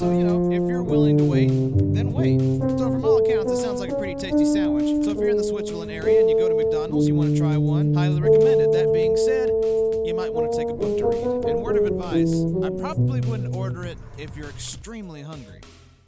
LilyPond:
\new Staff \with { instrumentName = "tuba" } { \time 4/4 \tempo 4 = 139 f2 d4 c4 | g,4 c4 c'4 a4 | b4 cis'4 d'2 | gis2 a2 |
d2. a4~ | a1 | ais4 gis8 ais8 b8 ais8 gis8 fis8 | e4 fis4 b,2 | }